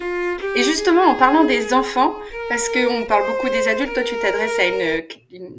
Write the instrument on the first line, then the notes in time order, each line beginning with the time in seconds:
violin
0.00 F4
0.40 G4
0.76 G#4
2.31 A#4
3.08 C5
3.84 A#4